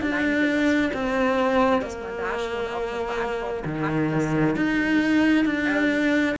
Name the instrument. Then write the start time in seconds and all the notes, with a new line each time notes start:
cello
0.00 D4
0.93 C4
1.81 A#3
3.64 D#3
4.56 D#4
5.45 D4